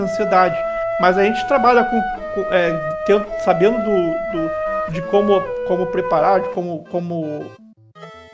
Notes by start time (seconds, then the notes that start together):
0.00 E5
1.08 F#5
2.17 D#5
3.28 E5
4.35 D#5
4.92 C#5
5.45 B4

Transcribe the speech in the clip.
ansiedade, mas a gente trabalha com, com é, tendo, sabendo do, do, de como, como preparar, de como, como,